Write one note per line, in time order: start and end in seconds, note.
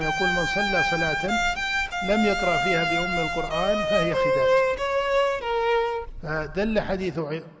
0.00 1.27 G5
1.27 1.55 F5
1.55 1.87 G5
1.91 3.50 F5
3.50 4.12 D#5
4.12 4.76 C5
4.77 5.41 C#5
5.41 6.04 A#4